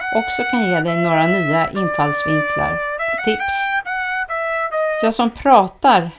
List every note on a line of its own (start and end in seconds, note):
0.00 0.85 F#5
0.86 1.71 E5
1.75 2.98 D5
2.98 3.18 E5
3.18 3.39 F#5
3.39 3.82 G5
3.85 4.27 F#5
4.28 4.71 E5
4.71 5.13 D#5